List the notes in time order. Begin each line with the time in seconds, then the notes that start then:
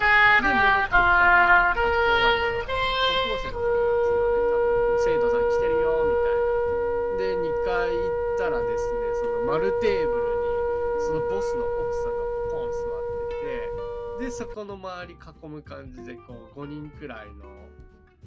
0.00 G#4
0.42 G4
0.91 F4
1.75 A#4
2.68 C5
3.52 A#4